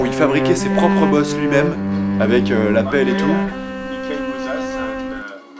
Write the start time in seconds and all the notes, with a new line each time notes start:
0.00 C3
0.57 G3
1.16 D3
1.74 G2
2.90 G3
3.49 C4